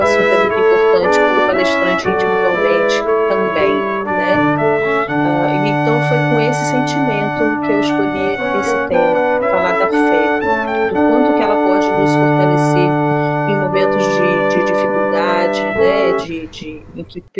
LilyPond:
<<
  \new Staff \with { instrumentName = "trumpet" } { \time 4/4 \tempo 4 = 118 e''4 cis''4 d''4 e''4 | d''2 cis''2 | d''4 e''4 fis''2~ | fis''2. e''8 fis''8~ |
fis''4. g''8 fis''8 e''4 fis''8~ | fis''8 a''8 g''8 fis''2~ fis''8~ | fis''2. d''4~ | d''2 e''2 | }
  \new Staff \with { instrumentName = "horn" } { \time 4/4 b'4 a'4 gis'8 fis'8 e'4 | a'4 b'4 a'2~ | a'1~ | a'1~ |
a'8 cis''4 b'4. a'4~ | a'1~ | a'2. b'4~ | b'2. a'8 g'8 | }
  \new Staff \with { instrumentName = "trombone" } { \time 4/4 e'2 d'4 cis'4 | fis'4 e'2. | d'4. cis'8 d'2~ | d'1~ |
d'8 cis'4 d'4 e'4 d'8~ | d'8 a4 d'2~ d'8~ | d'1~ | d'2. cis'4 | }
  \new Staff \with { instrumentName = "tuba" } { \time 4/4 gis4 a4 b4 cis'4 | fis4 gis4 a4 g4 | fis8 d8 a4 d2~ | d2~ d8 d'4. |
cis'8 b8 ais8 b4 cis'4 d'8~ | d'8 cis'4 d'2 d8~ | d2. g4~ | g2. a4 | }
>>